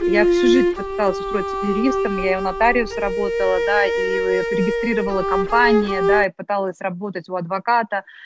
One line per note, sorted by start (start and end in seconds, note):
0.00 0.73 F4
0.75 2.90 G4
2.90 5.10 A#4
5.10 5.46 G4
5.49 5.86 G#4
5.87 6.24 G4